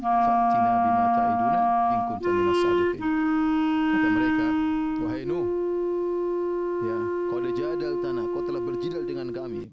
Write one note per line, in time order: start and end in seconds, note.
0.00 2.20 A#3
2.20 2.94 F4
2.98 5.19 D#4
5.19 9.63 F4